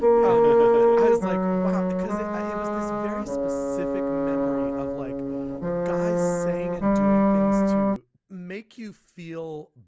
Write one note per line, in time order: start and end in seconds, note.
0.00 1.18 A#3
1.20 2.07 F#3
2.07 3.25 G#3
3.25 5.60 C#3
5.60 6.78 F3
6.80 7.96 G3